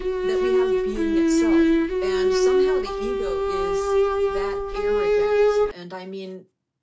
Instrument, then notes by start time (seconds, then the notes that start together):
viola
0.00 F#4
0.97 E4
1.88 F#4
2.84 G4
4.74 G#4